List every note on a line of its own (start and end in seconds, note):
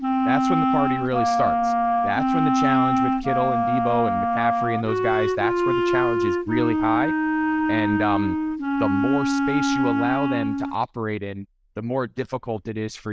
0.00 1.07 C4
1.12 2.15 A#3
2.15 3.22 C4
3.22 4.83 A#3
4.84 5.37 F#4
5.38 6.44 F4
6.44 8.58 D#4
8.58 10.72 C#4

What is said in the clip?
that's when the party really starts. That's when the challenge with Kittle and Deebo and McCaffrey and those guys, that's where the challenge is really high. And um, the more space you allow them to operate in, the more difficult it is for